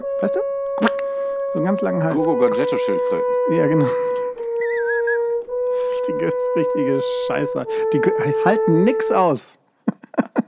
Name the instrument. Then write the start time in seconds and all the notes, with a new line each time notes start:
horn
0.00 C#5
2.16 B4
4.36 A#4
5.47 B4
7.64 A4